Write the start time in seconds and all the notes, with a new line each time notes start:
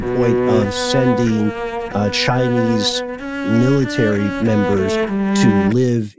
0.01 B2
0.63 B3
1.28 A#3
1.91 B3
3.19 C#4
3.83 D4
4.15 C#4
4.45 B3
4.77 A3
5.07 G3